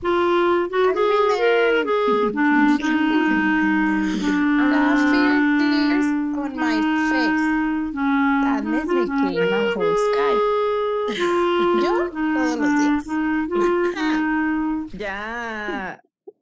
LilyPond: \new Staff \with { instrumentName = "clarinet" } { \time 4/4 \tempo 4 = 129 f'4. fis'8 gis'4 ais'4 | gis'4 d'4 dis'2~ | dis'4 d'2.~ | d'2 dis'2~ |
dis'4 cis'4. dis'8 f'8 cis'8 | ais'4 gis'2. | f'2 dis'4 d'4 | dis'4 f'4 dis'2 | }